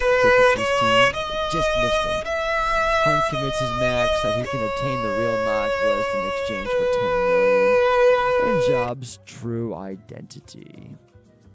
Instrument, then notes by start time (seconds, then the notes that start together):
violin
0.00 B4
0.57 C#5
1.13 D#5
2.24 E5
3.31 D#5
4.44 C#5
6.65 B4